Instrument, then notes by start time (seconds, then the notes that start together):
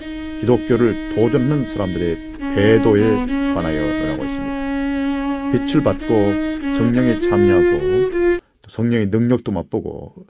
viola
0.00 D#4
2.39 C#4
2.98 B3
3.28 C#4
3.59 D#4
4.19 C#4
6.01 D#4
6.61 C#4
6.95 D#4
7.20 F4
7.79 F#4
8.12 F4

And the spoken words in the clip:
기독교를 도전하는 사람들의 배도에 관하여 논하고 있습니다. 빛을 받고 성령에 참여하고 성령의 능력도 맛보고